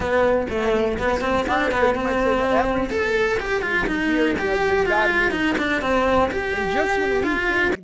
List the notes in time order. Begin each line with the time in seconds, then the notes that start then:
0.00 B3
0.49 A3
0.98 B3
1.21 C4
1.48 D4
1.71 B3
1.94 C4
2.89 A4
3.39 G4
3.62 F4
3.86 D#4
4.38 G4
4.86 F4
5.31 D#4
5.58 D4
5.81 C4
6.31 G4
7.23 F4